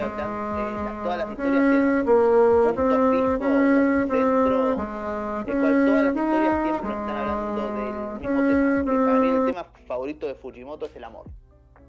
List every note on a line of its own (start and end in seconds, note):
0.00 1.36 G#3
1.36 2.05 C#4
2.05 2.74 A#3
2.75 3.39 C4
3.39 4.07 C#4
4.08 4.76 C4
4.76 5.44 G#3
5.46 6.14 C#4
6.14 6.82 D#4
6.82 8.19 G#3
8.22 8.85 C#4
8.85 9.53 C4